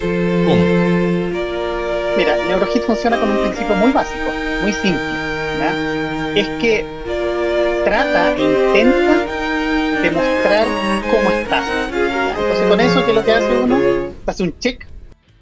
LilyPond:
<<
  \new Staff \with { instrumentName = "violin" } { \time 4/4 \tempo 4 = 136 c''2. d''4~ | d''2. dis''4 | f''4 g''2.~ | g''1 |
d''2 g''4 dis''4 | f''4 g''2 gis''4 | ais''4 gis''4 fis''4 f''4 | dis''4 f''8. fis''16 dis''4 cis''4 | }
  \new Staff \with { instrumentName = "violin" } { \time 4/4 a'2. ais'4~ | ais'2. g'4 | ais'1~ | ais'1~ |
ais'2 d''4 c''4~ | c''8 ais'2~ ais'8 c''4 | cis''4 c''4 ais'4 gis'8 ais'8 | c''4 cis''4 c''4 gis'4 | }
  \new Staff \with { instrumentName = "viola" } { \time 4/4 f'1~ | f'2. dis'4 | d'4 dis'2.~ | dis'1 |
f'2 d'4 g'4 | f'4 dis'2.~ | dis'2 cis'8 dis'8 f'8 fis'8 | gis'2 fis'16 f'16 fis'8 f'4 | }
  \new Staff \with { instrumentName = "cello" } { \time 4/4 f2. ais4~ | ais2. c'4 | ais4 dis'2 dis4~ | dis1 |
ais2 b4 c'4 | d'4 dis'4. d'8 c'8 ais8 | gis8 g8 gis4 ais8 c'8 cis'4 | gis8 fis8 f8 cis8 gis4 cis4 | }
>>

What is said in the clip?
¿cómo? Mira, Neurohit funciona con un principio muy básico, muy simple. ¿ya? Es que trata e intenta demostrar cómo estás. ¿ya? Entonces, con eso, ¿qué es lo que hace uno? Hace un check